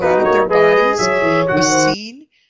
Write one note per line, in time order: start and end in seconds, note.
0.00 0.24 B3
0.00 0.49 D#4
0.00 0.47 F#4
0.00 0.23 B4
0.23 0.48 A#3
0.23 0.47 C#5
0.47 0.97 G#3
0.47 1.47 G#4
0.47 0.96 B4
0.47 0.97 D#5
0.97 1.22 F#3
0.97 1.70 C#5
0.97 1.46 E5
1.22 1.46 E3
1.47 1.94 D#3
1.47 1.94 F#4
1.47 1.94 F#5
1.70 1.94 C5